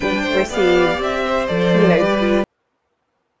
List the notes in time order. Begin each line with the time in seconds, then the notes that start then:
0.00 G3 D4 B4 G5
0.22 A3 C5
0.49 B3 G4 D5 F5
0.98 C4 E5
1.25 C5
1.46 F3 A4 D5
1.97 G3 G4 B4
2.20 F4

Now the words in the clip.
receive you know